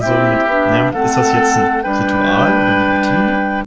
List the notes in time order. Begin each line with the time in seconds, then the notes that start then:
0.00 C4 E4 G4 E5
0.46 B3 D4
0.92 A3 C4 A4 F#5
1.82 G3 D4 B4 G5